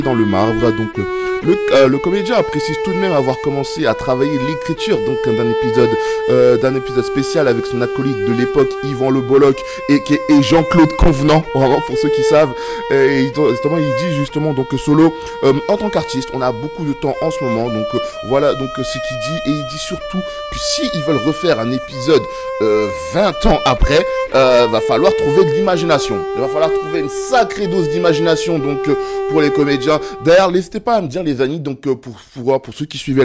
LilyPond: \new Staff \with { instrumentName = "violin" } { \time 4/4 \tempo 4 = 63 e'4 fis'8 gis'8 a'2 | b'4 a'2 g'4~ | g'2 c''2 | ais'8 a'8 ais'4 c''4 ais'4~ |
ais'2 c''8 d''8 dis''4~ | dis''4 d''2 c''4~ | c''8 d''8 c''8 ais'8 a'4 g'4~ | g'4 a'4 g'2 | }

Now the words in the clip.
dans le marbre. Donc, le, le comédien comédien précise tout de même avoir commencé à travailler l'écriture donc d'un épisode euh, d'un épisode spécial avec son acolyte de l'époque Yvan Le Bolloc et, et Jean-Claude Convenant pour ceux qui savent. Et justement il dit justement donc solo euh, en tant qu'artiste on a beaucoup de temps en ce moment donc euh, voilà donc ce qu'il dit. Et il dit surtout que si ils veulent refaire un épisode 20 ans après va falloir trouver de l'imagination. Il va falloir trouver une sacrée dose d'imagination donc pour les comédiens. D'ailleurs n'hésitez pas à me dire les amis donc pour pour, pour, ceux qui suivaient